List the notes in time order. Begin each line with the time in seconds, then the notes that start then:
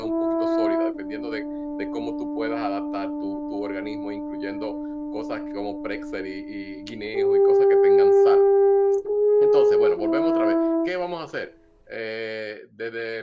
0.00 E4
0.93 D4
7.13 G4
9.05 G#4
9.97 E4